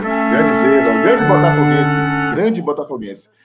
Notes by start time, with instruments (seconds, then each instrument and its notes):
0.00 double bass A3, clarinet C#4, trumpet A4 E5
1.16 double bass D3, clarinet D4, trumpet F#5
1.77 clarinet C#4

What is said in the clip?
Grande Zeba, grande botafoguense, grande botafoguense.